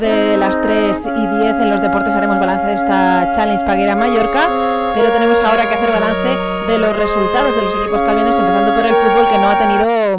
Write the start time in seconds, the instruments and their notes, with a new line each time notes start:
0.00 bassoon C4, clarinet D#4, oboe G#4, flute D#5
1.02 clarinet C#4, bassoon C#4, flute F5
3.96 clarinet G#4, oboe C#5
4.46 bassoon C4
4.95 bassoon A#3, clarinet A#4
5.43 bassoon G#3
5.93 bassoon F#3, flute D#5
6.91 bassoon G#3, clarinet G#4, oboe C5
7.86 bassoon C#4, oboe C#5, flute F5
8.87 bassoon A#3, clarinet A#4, flute G5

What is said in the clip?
de las 3 y 10 en los deportes haremos balance de esta Challenge Paguera Mallorca, pero tenemos ahora que hacer balance de los resultados de los equipos calvianes, empezando por el fútbol que no ha tenido